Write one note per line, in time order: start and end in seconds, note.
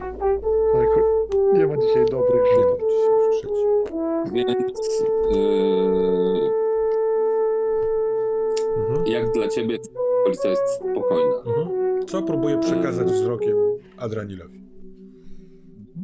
0.00 0.18 F#4
0.20 0.41 G4
0.43 1.29 A4
1.29 1.72 G4
1.73 2.14 A4
2.14 2.78 B4
2.78 3.43 A4
3.44 3.88 G#4
3.89 4.30 E4
4.30 4.73 F#4
4.74 9.92 A4
9.95 10.36 B4
10.36 10.79 C#5
10.80 10.99 F#4
10.99 11.42 B4
11.45 11.65 A#4
11.65 12.08 F#4
12.10 12.93 E4
12.93 13.36 F#4
13.37 13.80 G#4